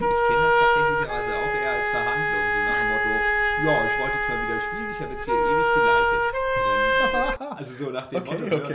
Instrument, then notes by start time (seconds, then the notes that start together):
oboe
0.00 A#4
1.08 G#4
5.27 A#4
6.33 C5